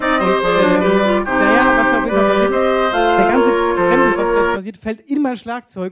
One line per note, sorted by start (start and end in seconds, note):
0.00 0.42 C4
0.00 0.20 D#4
0.00 0.19 D5
0.00 0.42 D#5
0.19 0.43 G4
0.19 0.79 C5
0.42 0.83 F3
0.42 0.61 G#4
0.42 1.25 D5
0.61 0.82 D4
0.79 1.25 G3
0.79 1.02 G4
0.79 1.21 B4
1.04 1.25 F4
1.24 2.09 C3
1.24 2.09 D#4
1.24 2.08 G4
1.24 2.07 C5
2.07 2.50 G3
2.07 2.91 G4
2.07 2.49 B4
2.07 2.49 D5
2.50 2.91 C4
2.50 3.31 C5
2.50 2.93 D#5
2.91 3.34 A3
2.91 4.57 F4
2.91 3.34 F5
3.31 3.76 A#3
3.31 3.73 A#4
3.31 3.76 C#5
3.76 4.15 F3
3.76 4.17 A4
3.76 4.14 C5
4.14 4.57 A#3
4.14 4.57 A#4
4.14 4.56 C#5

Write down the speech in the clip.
Und ähm, naja, was da auf jeden Fall passiert ist, der ganze Krempel, was gleich passiert, fällt in mein Schlagzeug.